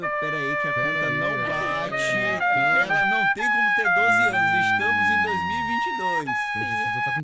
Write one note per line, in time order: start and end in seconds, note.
0.02 1.90 D5
1.90 2.38 D#5
2.39 2.87 F5
2.88 3.36 G5
3.38 3.84 G#5
3.84 4.32 F5
4.32 4.79 G5
4.79 5.26 G#5
5.26 6.22 A#5
6.26 7.20 G#5